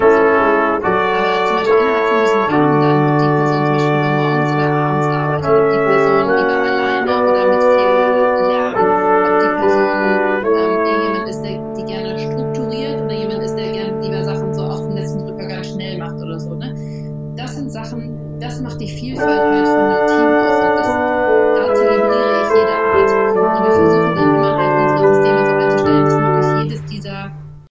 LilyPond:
<<
  \new Staff \with { instrumentName = "trumpet" } { \time 4/4 \tempo 4 = 72 a'4 d''4 cis''4 d''4~ | d''2~ d''8 e''4 fis''8~ | fis''8 d''2 a'4 b'8~ | b'8 cis''4 d''2~ d''8~ |
d''1~ | d''2. fis''4~ | fis''2 e''8 d''8 c''4 | d''4. c''8 b'4 a'4 | }
  \new Staff \with { instrumentName = "horn" } { \time 4/4 e'4 a'2.~ | a'2. g'8 fis'8~ | fis'2~ fis'8 a'4 g'8 | fis'8 e'4 fis'2~ fis'8~ |
fis'1~ | fis'2. a'4~ | a'4 b'2 a'4~ | a'4 g'8 fis'8 g'4. fis'8 | }
  \new Staff \with { instrumentName = "trombone" } { \time 4/4 cis'4 fis'4 e'4 fis'4~ | fis'2~ fis'8 cis'4.~ | cis'8 b2 d'4.~ | d'8 a2.~ a8~ |
a1~ | a2. d'4~ | d'2 e'2 | a4 d'2. | }
  \new Staff \with { instrumentName = "tuba" } { \time 4/4 a8 gis8 fis4 a4 d4~ | d2~ d8 a4 ais8~ | ais8 b2 fis4 g8~ | g8 a4 d2~ d8~ |
d1~ | d2. d'4~ | d'8 cis'8 b8 a8 gis4 a8 g8 | fis8 e8 d4 g4 d4 | }
>>